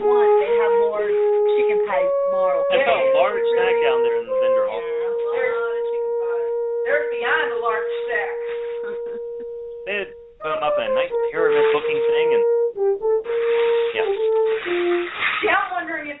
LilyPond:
\new Staff \with { instrumentName = "horn" } { \time 4/4 \tempo 4 = 127 gis'4 ais'4 gis'2 | cis''2 c''4 ais'4~ | ais'4 c''4 ais'2~ | ais'1~ |
ais'1~ | ais'2 dis''8 d''8 c''8 ais'8 | a'4 ais'2 g'8 a'8 | ais'4. a'16 g'16 a'4 f'4 | }